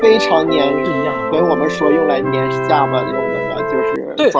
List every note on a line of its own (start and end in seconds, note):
0.00 0.44 B3
0.00 0.44 D4
0.00 0.89 G4
0.00 0.44 D5
0.46 1.78 C4
0.46 0.90 C4
0.46 1.35 E5
0.89 1.34 A3
0.89 1.77 A4
1.36 1.79 F3
1.36 2.24 D5
1.77 2.22 G3
1.77 2.22 B3
1.77 3.09 G4
2.22 3.08 C3
2.22 3.96 E4
2.22 3.12 C5
3.08 3.52 G#3
3.08 3.53 B4
3.08 3.56 E5
3.54 3.96 A3
3.54 3.96 A4
3.54 3.96 C5